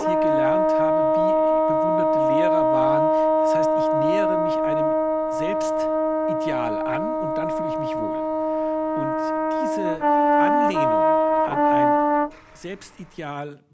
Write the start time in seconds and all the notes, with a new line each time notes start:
0.00 D#4
10.00 D4
10.73 D#4
11.53 D4